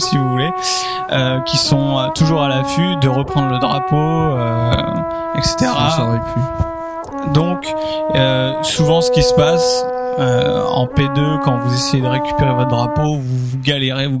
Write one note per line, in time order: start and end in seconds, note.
0.00 1.09 F#4
1.12 1.65 E4
1.65 2.17 D#4
2.17 3.26 C#4
3.27 4.34 F#4
4.34 7.07 E4
7.10 7.63 C#4
7.63 8.72 D#4
8.73 10.90 B3
10.90 11.99 C#4
12.01 13.11 D4